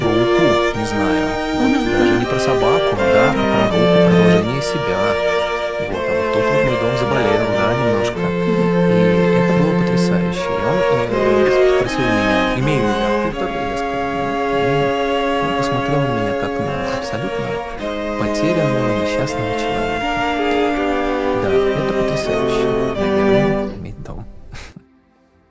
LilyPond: <<
  \new Staff \with { instrumentName = "violin" } { \time 4/4 \tempo 4 = 81 d''4 g''2. | f''8 dis''8 d''8 dis''8 d''2 | c''4 d''2 c''4~ | c''2 cis''4 dis''4 |
gis''4 fis''4 f''2~ | f''1 | dis''2 f''2~ | f''4 dis''2 d''4 | }
  \new Staff \with { instrumentName = "violin" } { \time 4/4 ais'2. dis''8 d''8 | c''8 ais'8 a'4 ais'2 | c''4. ais'16 a'16 ais'4 a'4~ | a'2 ais'4 c''8. cis''16 |
dis''4 c''4 cis''2~ | cis''1 | c''2. ais'8 gis'8 | g'2 fis'4 g'4 | }
  \new Staff \with { instrumentName = "viola" } { \time 4/4 f'4 dis'4. f'8 g'4 | c'4 f'2.~ | f'1~ | f'2. fis'4 |
dis'4 gis'2.~ | gis'2. ais'4 | dis'2. d'4~ | d'4 g4 a4 b4 | }
  \new Staff \with { instrumentName = "cello" } { \time 4/4 ais4 dis'4. d'8 c'8 ais8 | a8 g8 f4 ais2 | a4 ais4 ais,4 f4~ | f2 ais4 gis8 ais8 |
c'4 gis4 cis'2~ | cis'2~ cis'8 c'8 ais4 | gis2 a4 ais4 | b4 c'4 c4 g4 | }
>>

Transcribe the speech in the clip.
руку, не знаю, вот uh-huh, даже uh-huh. не про собаку, да, а про руку, продолжение себя. Вот, а вот тут вот мой дом заболел, да, да, да. да немножко. Угу. И это было потрясающе. И он э, спросил у меня, имею ли я хутор? И я сказал, нет, не имею. И он посмотрел на меня как на абсолютно потерянного, несчастного человека. Да, это потрясающе. Наверное, иметь дом.